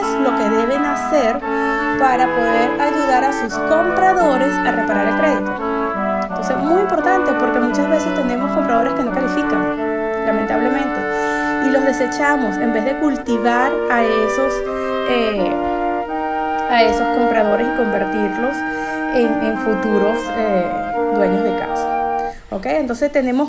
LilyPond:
<<
  \new Staff \with { instrumentName = "flute" } { \time 4/4 \tempo 4 = 86 a'4 e''4 cis''4 b'4 | a'4 d''4 a'4 b'4 | cis''8 e''8 fis''4 d''4 e''4~ | e''4 d''4 e''4 fis''4~ |
fis''2. d''4~ | d''4 dis''4 f''4 g''4 | f''4 g''2.~ | g''4 f''2 g''4 | }
  \new Staff \with { instrumentName = "oboe" } { \time 4/4 e'2 a'4 gis'4 | a'8 g'8 fis'4 a'4 g'8. fis'16 | e'4 d'8 e'8 fis'4 b'4 | e'4 fis'4 a'2~ |
a'2. ais'4 | d''4 c''4 ais'2~ | ais'1 | c''2 ais'2 | }
  \new Staff \with { instrumentName = "clarinet" } { \time 4/4 cis'4 b4 cis'8 d'8 e'4~ | e'4 a4 d'2 | cis'8 b8 a4 d'2 | cis'4 d'4. cis'8 d'4~ |
d'2. f'4 | g'2 f'4 dis'4 | d'4 dis'2.~ | dis'2 d'4 ais4 | }
  \new Staff \with { instrumentName = "bassoon" } { \time 4/4 a4 gis4 a4 e8 d8 | cis4 d8 e8 fis4 g4 | a8 g8 fis4 b8 a8 g8 fis8 | g8 e8 fis8 d8 a4 d4~ |
d2 d'4 ais4 | b4 c'4 d'4 dis'4 | ais4 dis2 dis'8 d'8 | c'8 ais8 gis4 ais4 dis4 | }
>>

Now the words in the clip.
es lo que deben hacer para poder ayudar a sus compradores a reparar el crédito. Entonces, muy importante porque muchas veces tenemos compradores que no califican, lamentablemente, y los desechamos en vez de cultivar a esos... Eh, a esos compradores y convertirlos en, futuros eh, dueños de casa. ¿Ok? Entonces tenemos